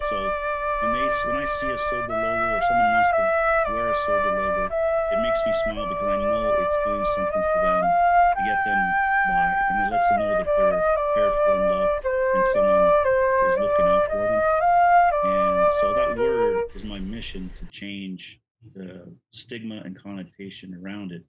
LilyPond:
\new Staff \with { instrumentName = "flute" } { \time 4/4 \tempo 4 = 115 d''1 | e''4 f''4 e''4 d''4~ | d''4 e''2 d''4~ | d''2 dis''4 f''4 |
g''2. f''8 dis''8 | d''8 dis''8 d''2 c''4 | d''4 c''4 d''4 dis''4 | f''4 d''2 ais'4 | }